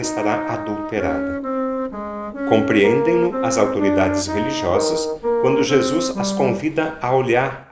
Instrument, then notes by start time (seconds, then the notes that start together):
bassoon
0.00 D#4
0.96 C#4
1.42 C4
1.91 G#3
2.33 C#4
2.82 A#3
3.30 C4
3.77 D4
4.26 D#4
4.69 D#3
5.22 A#3
5.67 C4
6.14 G3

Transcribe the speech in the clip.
estará adulterada. Compreendem-no as autoridades religiosas quando Jesus as convida a olhar